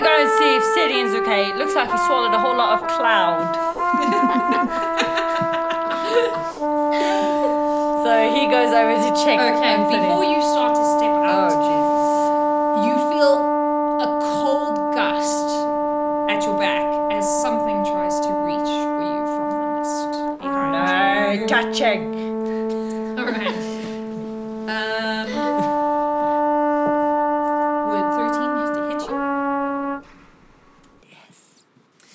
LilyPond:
\new Staff \with { instrumentName = "trombone" } { \time 4/4 \tempo 4 = 64 a'4 g'4 f'4 e'4 | f'4 e'2 d'4~ | d'1~ | d'1~ |
d'1~ | d'4.~ d'16 cis'4 a4~ a16~ | a2. d'4~ | d'2. cis'4 | }